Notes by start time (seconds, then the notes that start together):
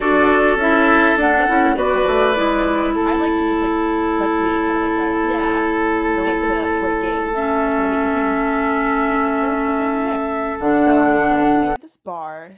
0.00 D4 F#4 A4 D5
0.55 C#4 E4 E5
1.17 D4 F#5
1.47 C#4 E4
1.75 B3 F#4 B4 D5
2.07 A3
2.34 G#3 E4
2.94 A3 A4 C#5
7.34 C#4 E5
10.59 D3 D4 F#5